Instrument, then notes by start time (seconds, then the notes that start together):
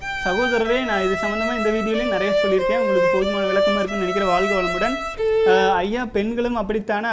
violin
0.00 G5
0.64 E5
1.93 D5
2.57 C5
3.22 D5
3.87 E5
5.17 A4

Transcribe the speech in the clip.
சகோதரரே நான் இது சம்மந்தமாக இந்த வீடியோலையும் நிறைய சொல்லியிருக்கேன். உங்களுக்கு போதுமான விளக்கமாக இருக்குன்னு நினைக்கிற வாழ்க வளமுடன். ஐயா பெண்களும் அப்படித்தானே?